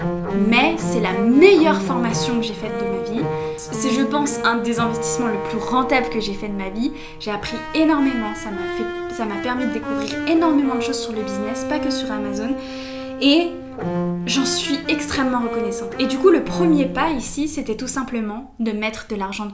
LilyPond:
\new Staff \with { instrumentName = "double bass" } { \time 4/4 \tempo 4 = 113 f8 g8 a8 f8 ais8 gis8 g8 f8 | dis4 ais4 dis4 a4 | ais4 dis2.~ | dis2 dis'4 e'4 |
f'4. e'8 d'8 cis'8 d'8 c'8 | ais4 c'2.~ | c'2 f4 f'8 e'8 | d'8 c'8 ais4 c'4 f4 | }